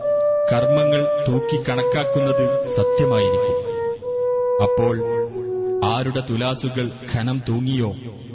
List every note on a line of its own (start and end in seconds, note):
0.00 1.31 D5
1.31 1.64 A#4
1.65 1.98 B4
1.98 2.64 C#5
2.64 3.64 B4
3.64 3.97 A#4
4.02 4.96 B4
4.96 5.30 A#4
5.31 5.97 F#4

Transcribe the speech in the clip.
കർമ്മങ്ങൾ തൂക്കിക്കണക്കാക്കുന്നത് സത്യമായിരിക്കും അപ്പോൾ ആരുടെ തുലാസുകൾ ഖനം തൂങ്ങിയോ